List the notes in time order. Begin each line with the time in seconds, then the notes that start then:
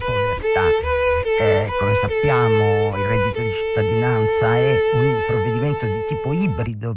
0.00 B4
0.42 A4
0.83 B4
1.23 A4
1.67 B4
2.08 A4
2.92 B4
3.34 A4